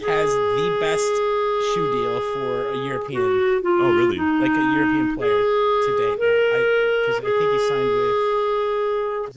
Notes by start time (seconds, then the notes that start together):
0.00 G#4
3.12 F#4
3.61 F4
4.14 D#4
5.18 G#4
6.17 A#4
7.22 G#4